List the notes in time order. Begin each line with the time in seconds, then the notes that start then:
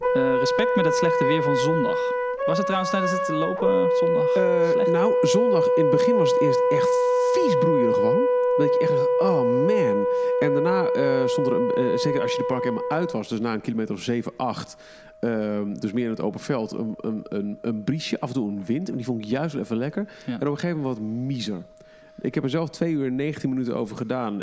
0.01 B4
2.38 C#5
3.60 B4
13.20 D#5